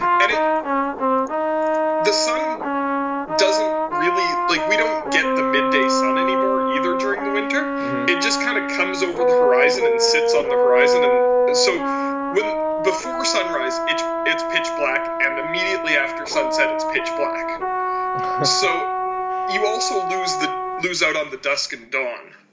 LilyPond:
\new Staff \with { instrumentName = "trombone" } { \time 4/4 \tempo 4 = 92 f'8 dis'8 cis'8 c'8 dis'2 | cis'4 dis'4 f'4 dis'8. cis'16 | c'2. cis'4~ | cis'2 b4 ais4 |
b2 cis'4 dis'4 | e'1~ | e'4 dis'4 e'4 fis'4~ | fis'1 | }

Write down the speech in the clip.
and it the sun doesn't really like we don't get the midday sun anymore either during the winter. Mm-hmm. It just kind of comes over the horizon and sits on the horizon and so when before sunrise it's it's pitch black and immediately after sunset it's pitch black. so you also lose the lose out on the dusk and dawn,